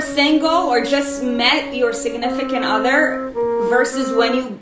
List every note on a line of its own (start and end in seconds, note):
0.00 2.21 C#4
2.21 3.32 C4
3.34 3.89 A#3
3.90 4.44 C4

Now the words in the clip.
single or just met your significant other versus when you